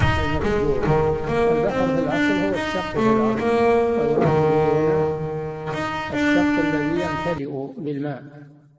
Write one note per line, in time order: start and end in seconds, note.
0.00 0.40 D#4
0.42 0.85 G#3
0.86 1.27 D#3
1.27 1.69 A#3
1.69 2.10 C4
2.10 2.53 D4
2.53 2.96 D#4
2.96 3.38 A3
3.38 4.23 A#3
4.24 5.72 D#3
5.73 6.12 D#4
6.12 6.96 D4
6.96 7.38 D#4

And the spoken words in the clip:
المسجور. البحر في الأصل هو الشق في الأرض. ويراد به هنا الشق الذي يمتلئ بالماء.